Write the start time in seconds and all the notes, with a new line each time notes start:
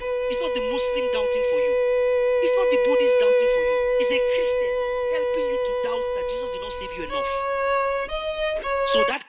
0.00 B4
7.09 C#5
8.08 D#5
8.63 C#5